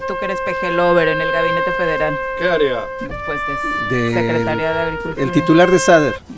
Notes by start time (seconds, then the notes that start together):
0.00 C5
3.09 D5
4.11 A#4
5.16 C5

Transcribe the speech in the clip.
Tú que eres PG Lover en el Gabinete Federal. ¿qué haría? Pues de Secretaría de Agricultura. el titular de SADER.